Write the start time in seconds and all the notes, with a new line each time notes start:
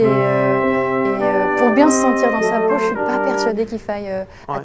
0.00 C3 C4 G4 E5
0.62 C4
1.18 B3 D4 D5
1.78 C4 D#5
2.37 F#3 A3 A4
2.68 C5
2.94 G3 D4 G4 A#4